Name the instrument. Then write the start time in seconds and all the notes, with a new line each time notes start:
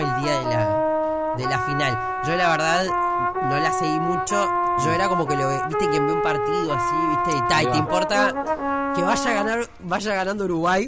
trombone
0.00 F#4
0.23 E4
0.44 D#4
1.43 F#4
2.86 F4
3.34 F#4
4.29 F4
5.26 F#4
5.71 G#4
6.68 F4
7.62 F#4
7.87 D#4
8.12 C4
8.33 C#4
8.45 D#4
8.57 C#4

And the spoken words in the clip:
El día de la, de la final. Yo la verdad no la seguí mucho. Yo era como que lo viste, quien ve un partido así, viste, y tal, te importa que vaya a ganar, vaya ganando Uruguay.